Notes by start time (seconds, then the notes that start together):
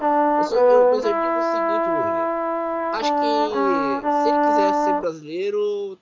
0.00 D4
0.54 B3
1.02 E4
3.00 D4
3.53 C#4
4.02 D4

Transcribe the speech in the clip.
Eu sou, eu, mas eu digo o seguinte, Lurinha acho que se ele quiser ser brasileiro,